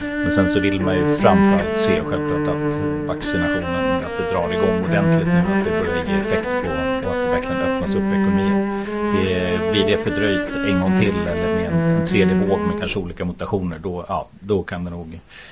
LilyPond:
\new Staff \with { instrumentName = "cello" } { \time 4/4 \tempo 4 = 149 d'2 d4 g4 | a4 d2. | d'4 c'4 ais4 a4 | e4 f8 g8 a8 b8 g8 a8 |
b8 c'4 b4 c'4 g8~ | g2 gis4 a4~ | a4 d'4 cis'4 fis8 gis8 | a4 e4 fis4 gis4 | }